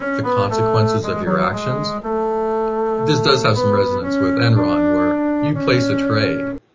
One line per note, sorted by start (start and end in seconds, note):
0.00 0.23 C#4
0.23 0.48 B3
0.49 0.99 A3
1.02 1.25 G#3
1.25 1.50 F#3
1.51 2.01 G#3
2.02 3.54 A3
3.54 4.01 B3
4.01 4.51 C#4
4.54 5.53 D4
5.53 6.54 C#4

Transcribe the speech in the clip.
the consequences of your actions. This does have some resonance with Enron where you place a trade,